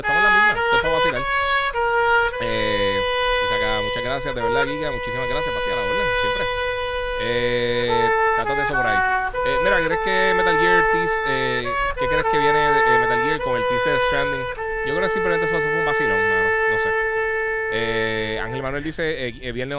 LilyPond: \new Staff \with { instrumentName = "oboe" } { \time 4/4 \tempo 4 = 103 gis'4 ais'8 b'8 cis''4 ais'4 | b'2.~ b'8 ais'8 | b'1~ | b'4. a'4 gis'8 fis'4 |
b'4 a'2. | cis''8 b'8 a'2 b'4~ | b'4 a'2.~ | a'1 | }